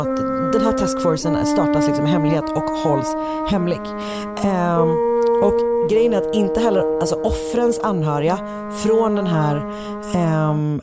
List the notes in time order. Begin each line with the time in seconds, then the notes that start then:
0.00 C4
1.22 D4
2.38 D#4
3.53 G#3
4.74 A#3
5.90 D#3
8.25 G#3